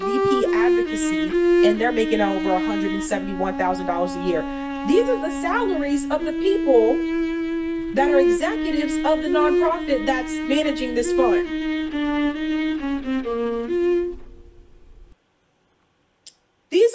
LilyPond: \new Staff \with { instrumentName = "viola" } { \time 4/4 \tempo 4 = 136 g'4 f'4 dis'4 f'4 | dis'2. cis'4~ | cis'1~ | cis'2 e'2~ |
e'2 f'4 dis'4~ | dis'4 f'4 dis'2~ | dis'4 f'4 dis'4 d'4 | dis'4 cis'8 c'8 ais4 f'4 | }